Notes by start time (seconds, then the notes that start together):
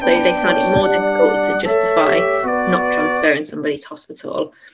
0.00 B3 D4 B4 G5
0.43 C#5
0.82 G3 D5 F#5
1.64 A3 A4 C#5 E5
2.03 G4
2.43 B3 F#4 B4 D5